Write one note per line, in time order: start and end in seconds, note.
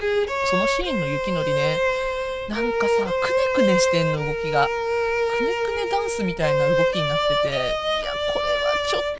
0.00 0.27 G#4
0.27 0.83 C#5
0.84 2.51 C5
2.54 3.06 A#4
3.06 4.16 C5
4.16 6.39 A#4
6.41 6.93 C5
6.93 7.48 D5
7.51 8.04 D#5
8.04 9.15 D5